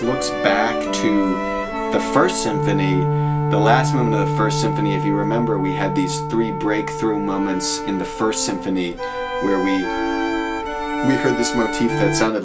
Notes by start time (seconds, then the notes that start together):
0.00 B3 D4 F#4 D5
0.44 A3
0.83 G3 B4 E5
1.68 A3 C#4 A4
2.50 D3 D4 F#5
7.31 D4
8.14 C4
8.96 B3 B4 G5
9.80 C#4 E4 A4
10.64 D4 F#5
11.87 D3 E4 G5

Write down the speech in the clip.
looks back to the first symphony, the last movement of the first symphony. If you remember, we had these three breakthrough moments in the first symphony where we we heard this motif that sounded